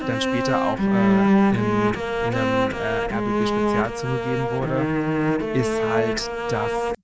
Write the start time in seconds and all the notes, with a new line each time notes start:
0.00 C4
0.78 G3
1.55 G#3
1.94 A#3
2.32 C4
2.71 A#3
3.10 G#3
3.85 A#3
4.64 D#3
5.40 A3
6.17 A#3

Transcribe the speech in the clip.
dann später auch äh, in einem äh, RBB-Spezial zugegeben wurde, ist halt, dass